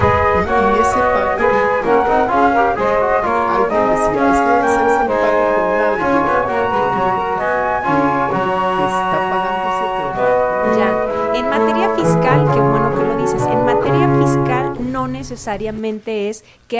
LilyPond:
<<
  \new Staff \with { instrumentName = "flute" } { \time 4/4 \tempo 4 = 130 dis''4 fis''4 dis''4 gis''4 | fis''4 f''4 dis''4 cis''4 | dis''4 f''4 g''4 gis''4~ | gis''2 ais''2 |
gis''2 ais''2~ | ais''2 dis''2 | e''4 cis''4 b'4 cis''4 | a'4 b'4 gis'2 | }
  \new Staff \with { instrumentName = "saxophone" } { \time 4/4 b'4 cis''2 b'4 | ais'4 gis'8 ais'8 c''4 ais'4 | gis'2 ais'4 c''4~ | c''4 cis''4. b'8 cis''8 ais'8 |
dis''4 cis''2.~ | cis''2 b'2~ | b'4 a'4 gis'2~ | gis'8 fis'4 gis'8 f'2 | }
  \new Staff \with { instrumentName = "trombone" } { \time 4/4 gis'4 fis'2 gis'4 | cis'8 dis'8 f'8 g'8 gis'8 fis'8 f'4 | dis'4 cis'2 dis'4~ | dis'4 f'4 fis'2~ |
fis'4 f'4 fis'2~ | fis'1 | e'2. f'4 | cis'4 d'4 cis'2 | }
  \new Staff \with { instrumentName = "double bass" } { \time 4/4 gis4 ais4 b4 ais16 gis8. | ais8 c'8 cis'4 gis4 ais4 | c'4 cis'4 ais4 gis4~ | gis4 cis'8 b8 ais8 gis8 fis4 |
b4 cis'4 fis2~ | fis2 b4 a4 | gis4 a4 e8 d8 cis4 | fis4 b,4 cis2 | }
>>